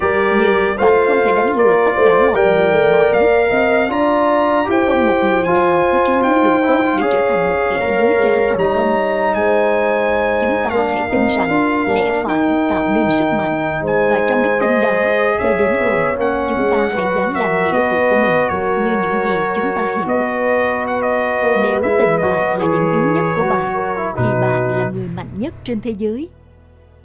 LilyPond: <<
  \new Staff \with { instrumentName = "trumpet" } { \time 4/4 \tempo 4 = 77 d''4 f''4 d''4 g''4 | f''4 ais''4 g''4 gis''4 | g''4 f''2 ais''4 | gis''4.~ gis''16 f''2 g''16~ |
g''4.~ g''16 gis''4 dis''4 e''16~ | e''8. fis''4. e''8 dis''4 cis''16~ | cis''4.~ cis''16 dis''4 fis''16 dis''4 | e''8 dis''8 cis''2 b'4 | }
  \new Staff \with { instrumentName = "horn" } { \time 4/4 ais'4 c''4 ais'8 c''8 d''4~ | d''8 dis''8 d''4 c''2~ | c''4 cis''2. | c''4.~ c''16 ais'2~ ais'16~ |
ais'4.~ ais'16 c''2 cis''16~ | cis''4.~ cis''16 b'8 ais'8 b'4 ais'16~ | ais'4.~ ais'16 b'2~ b'16~ | b'2~ b'8 ais'8 fis'4 | }
  \new Staff \with { instrumentName = "trombone" } { \time 4/4 g'4 f'2 ais'4~ | ais'4 f'4 g'4 f'4~ | f'8 e'16 f'16 gis'4 ais'4 dis'4~ | dis'4.~ dis'16 d'8 dis'8 f'8 d'8 dis'16~ |
dis'2~ dis'8. gis'4~ gis'16~ | gis'8. cis'4 fis'2~ fis'16~ | fis'1 | e'8 fis'8 gis'4 fis'8. e'16 dis'4 | }
  \new Staff \with { instrumentName = "tuba" } { \time 4/4 g4 a4 ais8 a8 g8 a8 | ais8 c'8 d'4 e'4 f'4 | dis'4 cis'4 ais8 gis8 g4 | gis4.~ gis16 ais8 c'8 d'8 ais8 dis'16~ |
dis'8. dis4 gis2 cis'16~ | cis'16 b8 ais8 gis8 fis4 b4 fis16~ | fis4.~ fis16 b4.~ b16 ais8 | gis8 fis8 e4 fis4 b,4 | }
>>